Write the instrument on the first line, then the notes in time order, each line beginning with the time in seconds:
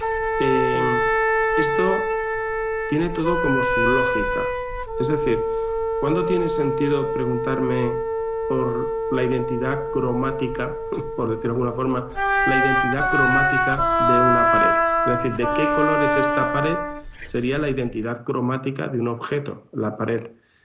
oboe
0.00 A4
3.24 B4
4.86 A4
12.14 G4
12.97 F#4
13.75 E4
15.41 D4